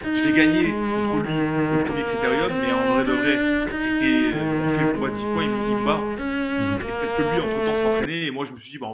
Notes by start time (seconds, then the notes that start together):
0.03 D#4
0.64 G#3
1.24 D#3
1.88 A#3
2.49 C4
3.05 D4
3.70 D#4
4.33 D#3
4.95 G#3
6.18 C#4
6.81 A#3
7.41 A3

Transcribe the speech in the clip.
Je l'ai gagné contre lui au premier critérium, mais en vrai de vrai, c'était, on refait le combat dix fois, il, me bat. Hmm. Et peut-être que lui, entre temps, s'entraînait, et moi, je me suis dit, bah, en